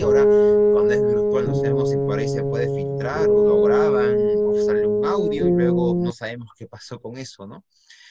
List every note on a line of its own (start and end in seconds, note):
0.00 1.45 G#3
1.45 3.12 C#3
3.13 5.36 G#3
5.39 6.10 F3